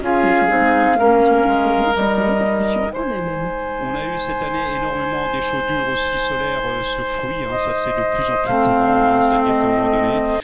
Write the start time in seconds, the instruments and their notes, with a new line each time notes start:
0.00 bassoon C#4, clarinet F4, oboe G#4, flute F5
0.48 bassoon C4, clarinet D#4
0.98 bassoon A#3, clarinet C#4, oboe A#4
1.46 bassoon G#3
1.92 bassoon G3, clarinet D#4, flute D#5
2.90 bassoon G#3, oboe C5, flute G#5
7.49 flute D#5
8.46 bassoon A3, clarinet C4, flute F5
9.46 flute D#5